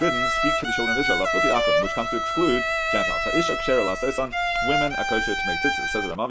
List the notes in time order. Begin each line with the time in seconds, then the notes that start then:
0.00 E5
0.64 F#5
1.24 E5
1.54 D5
1.83 E5
4.32 F5
4.90 G5